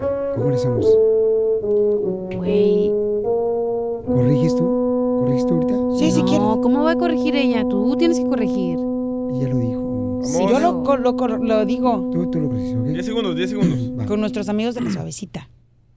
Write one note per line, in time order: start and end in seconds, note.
0.00 0.39 C#4
0.39 0.80 B3
0.81 1.61 A3
1.61 2.02 G#3
2.03 2.44 F#3
2.45 3.23 G#3
3.23 4.04 A#3
4.07 14.61 B3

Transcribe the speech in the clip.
¿cómo le hacemos? Güey. ¿Corriges tú? ¿Corriges tú ahorita? Sí, si no, quieres. ¿cómo va a corregir ella? Tú tienes que corregir. Ya lo dijo. Si yo lo, lo, lo digo Tú, tú lo corriges, ¿ok? 10 segundos, 10 segundos. Va. con nuestros amigos de la suavecita.